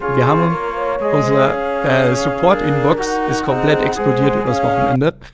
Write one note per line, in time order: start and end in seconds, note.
0.00 0.22 C#4
0.00 0.99 F4
0.00 0.49 G#4
0.00 1.00 C#5
0.27 0.51 C4
0.50 0.99 A#3
0.50 0.75 A#4
0.75 1.22 C#5
0.99 1.49 G#3
0.99 2.97 G#4
0.99 1.46 D#5
1.22 1.47 C5
1.46 2.49 C#4
1.46 2.47 C#5
1.46 2.95 F5
2.47 2.98 D4
2.47 3.47 A#4
2.97 3.46 D#4
2.97 3.47 F#4
2.97 4.45 F#5
3.46 3.96 C4
3.46 3.95 D#4
3.46 3.96 G#4
3.95 4.47 G#3
3.95 4.94 G#4
3.95 4.45 C5
4.47 4.96 C#4
4.47 4.96 C#5
4.47 4.96 F5